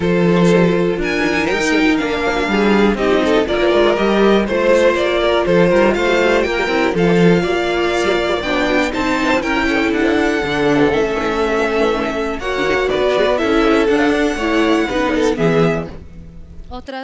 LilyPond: <<
  \new Staff \with { instrumentName = "violin" } { \time 4/4 \tempo 4 = 121 c''2 gis''4 g''4 | f''2 dis''4 d''4 | dis''4 c''4 d''4 c''4 | f''4 g''4 f''2~ |
f''4 g''4 a''4 g''4 | fis''2 e''2~ | e''4 fis''4 d''4 e''4 | fis''2. e''4 | }
  \new Staff \with { instrumentName = "violin" } { \time 4/4 a'2 ais'2~ | ais'4 gis'4 g'8 a'8 ais'4~ | ais'4 c''4. ais'8 a'8 ais'8 | c''4 ais'4 a'4 d''4~ |
d''2 c''4 ais'8 a'8~ | a'1~ | a'4 cis''4 b'4 a'4~ | a'4 cis''4 b'8 a'8 gis'4 | }
  \new Staff \with { instrumentName = "viola" } { \time 4/4 f'2. dis'4 | d'2 dis'4 f'4 | g'4 f'2.~ | f'4. e'8 f'2~ |
f'4 d'4 dis'4 e'4~ | e'4 d'4 cis'2~ | cis'4 fis'2 e'4 | d'4 e'4 dis'4 b4 | }
  \new Staff \with { instrumentName = "cello" } { \time 4/4 f2 d'4 dis'4 | ais4 g4 c'4 ais8 gis8 | g4 a4 ais4 f8 g8 | a4 ais8 c'8 f4 ais4~ |
ais4 b4 c'4 cis'4 | d'4 d4 a2~ | a4 ais4 b4 cis'4 | d'4 a4 b4 e4 | }
>>